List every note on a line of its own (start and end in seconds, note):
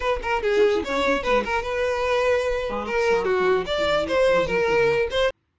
0.00 0.19 B4
0.22 0.42 A#4
0.42 0.83 G#4
0.84 1.23 C#5
1.23 1.43 B4
1.45 1.62 A#4
1.62 2.85 B4
2.85 3.24 A#4
3.24 3.65 F#4
3.66 4.06 D5
4.08 4.47 C5
4.47 5.08 A#4
5.10 5.31 C5